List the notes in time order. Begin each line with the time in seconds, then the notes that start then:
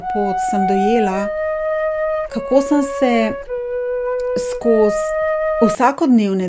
0.00 F#5
1.11 D#5
2.29 C#5
3.47 B4
4.60 D#5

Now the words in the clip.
pot, sem dojela, kako sem se skozi vsakodnevne